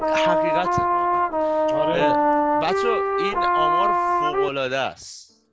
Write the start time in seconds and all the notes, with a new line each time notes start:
0.00 D#4
0.64 F4
1.30 D#4
1.99 D4
2.66 G4
3.34 F4
4.33 G4